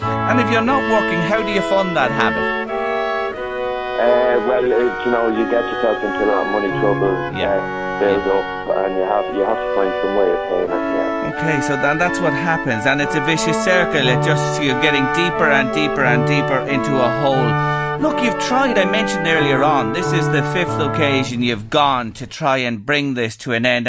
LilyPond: <<
  \new Staff \with { instrumentName = "clarinet" } { \time 4/4 \tempo 4 = 90 a'4 cis''4 e''4 cis''4 | e''4 dis''2 fis''4 | gis''2. fis''4~ | fis''4 cis''4 d''2 |
e''4 fis''4 a''4 fis''4 | e''4 d''4 fis''4 e''4 | d''4 e''4 fis''4 d''8 cis''8 | b'4 a'2. | }
  \new Staff \with { instrumentName = "oboe" } { \time 4/4 e'4 a'4 b'4 a'4 | cis''4 b'2 ais'4 | dis''4 cis''4. b'8 ais'4~ | ais'2 b'2 |
a'2.~ a'8 d''8 | cis''4 a'4 d''4. cis''8 | a'4 cis''4 d''4 a'4 | g'2 fis'4 e'4 | }
  \new Staff \with { instrumentName = "saxophone" } { \time 4/4 cis'4 e'2~ e'8 fis'8 | g'4 fis'4 gis'4 fis'4~ | fis'2 f'4 cis'4~ | cis'4 fis'2 g'4 |
e'4 d'4 e'4 d'8 a'8~ | a'8 g'8 fis'4 a'4. g'8 | fis'4 e'4 a'4 d'4~ | d'4 e'4. d'4 cis'8 | }
  \new Staff \with { instrumentName = "double bass" } { \time 4/4 a,4 a4 gis4 a4 | ais4 b4 ais8 gis8 dis'4 | cis'8 b8 cis'4 cis4 fis4~ | fis2 b2 |
cis'4 d'4 cis'4 d'8 fis8 | a4 d4 d'4 a4 | d4 a4 d4 fis4 | g4 cis4 d4 a,4 | }
>>